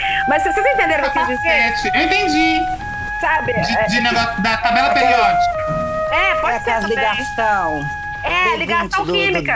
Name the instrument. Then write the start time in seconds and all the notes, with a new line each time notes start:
flute
0.00 G5
0.91 G#5
1.83 F#5
2.78 G#5
4.61 F5
5.52 D#5
6.45 G#5